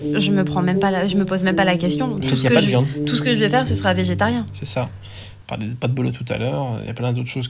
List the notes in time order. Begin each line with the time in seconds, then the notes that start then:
0.00 D3
0.72 G3
1.09 F#3
1.47 E3
1.82 D3
2.20 C3
2.91 D3
3.66 G2